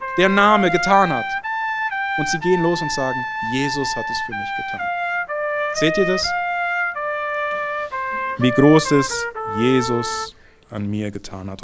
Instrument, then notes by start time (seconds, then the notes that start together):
trumpet
0.00 C5
0.47 F5
0.93 G5
1.43 A5
1.90 G5
2.40 A5
4.31 G5
4.78 F5
5.28 D5
5.74 D#5
6.23 F5
6.94 D5
7.91 C5
8.40 D5
8.84 C5
9.09 A#4
9.35 A4